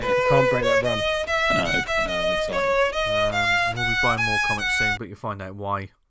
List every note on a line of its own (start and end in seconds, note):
0.01 0.62 B4
0.62 0.83 C#5
0.84 1.26 D#5
1.27 1.65 E5
1.65 1.85 F#5
1.87 2.07 E5
2.07 2.49 D#5
2.52 2.92 C#5
2.92 3.31 D#5
3.31 3.73 F5
3.76 4.17 F#5
4.17 4.58 G#5
4.58 4.97 F#5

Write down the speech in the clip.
Yeah. Can't break that run. I know. I know. I'm excited. Um, and we'll be buying more comics soon, but you'll find out why